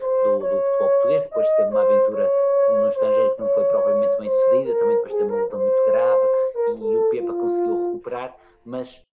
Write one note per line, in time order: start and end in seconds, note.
0.00 0.40 C5
0.40 1.25 C#5
1.31 1.71 D#5
1.71 2.11 C5
2.11 2.95 C#5
2.95 3.37 C5
3.38 4.22 C#5
4.23 4.64 C5
4.64 5.06 A#4
5.09 5.29 G#4
5.29 5.50 A#4
5.50 6.54 C5
6.54 6.75 A#4
6.80 7.18 A4
7.18 8.02 F4